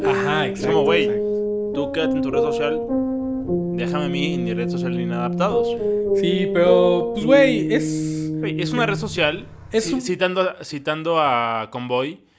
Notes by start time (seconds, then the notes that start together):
0.00 G3
0.61 G#3
1.73 C#4
2.01 C4
2.33 A#3
2.88 C4
3.47 F3
5.50 A#3
5.78 G#3
6.05 G3
6.65 A#3
7.20 D#3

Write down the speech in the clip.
Ajá, exacto. como, güey. Tú quédate en tu red social, déjame a mí en mi red social inadaptados. Sí, pero, pues, güey, es... Es una red social, Es un- citando, citando a Convoy,